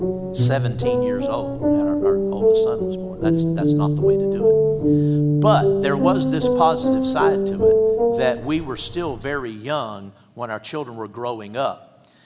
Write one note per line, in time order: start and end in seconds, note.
0.00 0.37 F#3
0.37 0.77 B2
0.82 1.19 B3
1.19 1.59 C#4
1.62 2.00 D4
2.00 2.39 G3
2.39 2.78 A3
2.78 3.18 F#3
3.21 3.58 E3
3.58 3.98 D3
4.00 4.39 G3
4.39 4.79 A3
4.81 5.60 D3
5.60 5.99 G3
5.99 6.39 C4
6.41 6.81 B3
6.82 7.18 C4
7.18 7.58 G3
7.59 7.97 A3
7.97 8.37 A#3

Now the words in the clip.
17 years old, and our, our oldest son was born. That's, that's not the way to do it. But there was this positive side to it that we were still very young when our children were growing up.